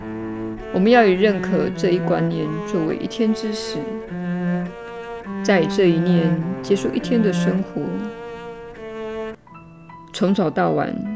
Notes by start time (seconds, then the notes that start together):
0.00 A2
0.60 A3
0.86 G#3
1.16 F#3
1.73 E3
2.31 G#3
2.91 A3
4.10 F3
4.66 A#3
5.24 G3
5.85 F3
6.41 C3
7.02 F3
7.58 A#3
8.76 A3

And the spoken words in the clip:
我们要以认可这一观念作为一天之始，再以这一念结束一天的生活。从早到晚，